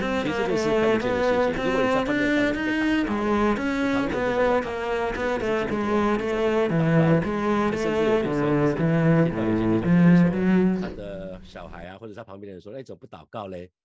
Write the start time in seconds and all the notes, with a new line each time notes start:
0.00 C4
0.26 A#3
0.49 A3
1.00 B3
1.56 C4
2.06 D4
2.54 D#4
3.08 G#3
3.56 C#4
4.13 B3
4.62 A#3
5.15 B3
5.40 A3
5.70 G#3
6.19 A3
6.70 E3
7.24 G#3
7.73 A3
8.24 D3
8.79 E3
9.31 A2
9.83 F3
10.31 F#3